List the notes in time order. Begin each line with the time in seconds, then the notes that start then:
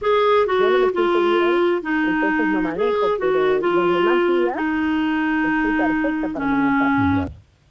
0.01 G#4
0.46 F#4
0.93 F4
1.82 D#4
2.75 G#4
3.18 F#4
3.60 F4
4.54 D#4
6.36 C#4